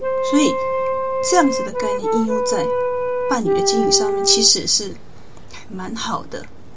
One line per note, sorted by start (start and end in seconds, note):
0.00 1.70 C5
1.72 2.00 B4
2.00 2.26 A4
2.26 3.40 B4
3.40 4.53 G4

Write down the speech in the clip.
所以这样子的概念应用在。伴侣的经营上面其实是蛮好的，